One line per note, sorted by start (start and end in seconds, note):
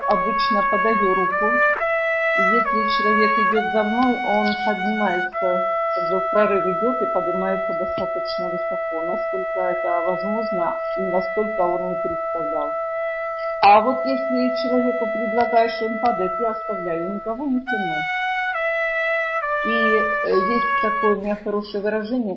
0.00 1.31 C#5
1.31 1.75 D5
1.79 2.65 E5
2.65 3.53 C#5
3.54 5.31 F#5
5.31 17.66 E5
17.66 18.54 F#5
18.54 19.41 E5
19.41 20.29 D5
20.31 21.19 C#5